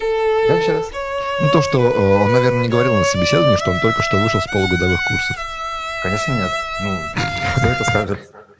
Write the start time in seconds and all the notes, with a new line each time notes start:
0.00 A4
0.92 C#5
1.78 B4
2.71 C#5
3.14 D5
3.59 E5
4.47 F#5
5.36 E5
7.17 F5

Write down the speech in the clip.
Как еще раз? Ну, то, что э, он, наверное, не говорил на собеседовании, что он только что вышел с полугодовых курсов. Конечно, нет. Ну, кто это скажет?